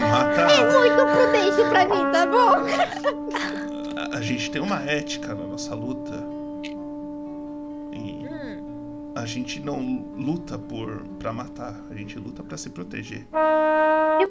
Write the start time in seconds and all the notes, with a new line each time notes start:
0.00 D4
1.91 C#4
2.86 D4
13.33 D#4